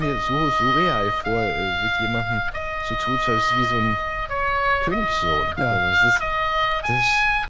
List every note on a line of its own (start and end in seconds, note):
0.00 1.24 D#5
1.24 2.51 F5
2.53 4.29 D#5
4.29 4.90 C#5
4.90 5.54 D#5
5.56 6.19 F5
6.19 6.82 D#5
6.82 7.46 G#5